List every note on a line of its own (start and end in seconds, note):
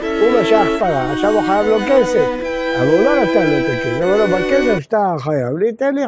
0.00 0.79 C#4
0.00 0.80 E4
0.00 0.81 A4
0.00 0.82 E5
0.79 1.59 D#4
0.79 2.40 D#4
0.79 1.61 F#4
0.79 2.43 F#5
1.60 2.40 B3
1.60 4.79 B4
2.40 4.00 E4
2.40 4.02 E4
2.40 4.01 G5
4.01 4.79 D4
4.01 4.79 F#4
4.01 4.79 F#5